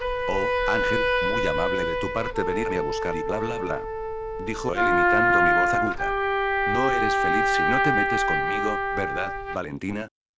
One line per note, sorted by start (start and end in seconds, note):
0.00 2.33 B4
2.33 4.73 A4
4.73 5.93 F4
5.98 9.57 G4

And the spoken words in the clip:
Oh, Ángel, muy amable de tu parte venirme a buscar y bla bla bla. Dijo él imitando mi voz aguda. No eres feliz si no te metes conmigo, ¿verdad, Valentina?